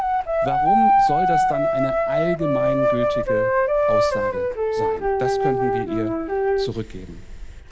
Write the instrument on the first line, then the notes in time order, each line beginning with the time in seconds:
flute
0.00 F#5
0.26 E5
0.45 F#5
0.66 G5
1.08 F#5
1.51 E5
2.38 D5
3.26 C5
3.67 D5
4.10 C5
4.31 B4
4.56 A4
5.00 G4
5.86 E4
6.28 G4